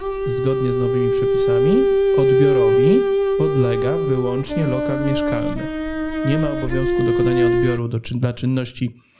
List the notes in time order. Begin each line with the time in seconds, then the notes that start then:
0.00 G4
4.48 D4
5.56 D#4
6.69 F4